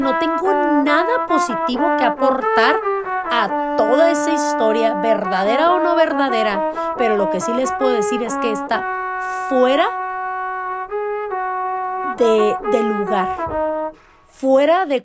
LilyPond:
\new Staff \with { instrumentName = "trombone" } { \time 4/4 \tempo 4 = 138 e'4 d'4 e'4 f'8 e'8 | d'4 c'8 a'4 g'8 fis'8 e'8 | d'1 | fis'8 cis'8 dis'4 cis'8 fis'8 dis'8 e'8 |
fis'8 dis'8 e'8 fis'8 gis'4 cis'4 | fis'1~ | fis'4 gis'4 fis'2 | e'8 fis'8 gis'4 fis'8. e'16 dis'4 | }